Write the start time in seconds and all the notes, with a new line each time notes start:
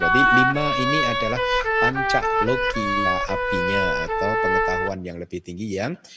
0.00 F#4
0.54 C#5
1.36 B4
1.64 A4
1.94 G4
2.21 A4
2.45 B4
2.73 C#5
3.28 B4
4.08 A4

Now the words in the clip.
Berarti lima ini adalah pancak logia abinya atau pengetahuan yang lebih tinggi yang